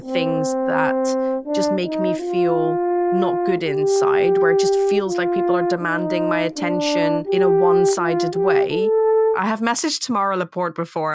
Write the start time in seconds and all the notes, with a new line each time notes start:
0.00 C4
1.44 D4
1.82 D#4
2.18 F4
3.64 G4
5.05 F4
5.80 D#4
6.56 D4
7.25 G4
7.96 F4
8.32 G4
8.69 A4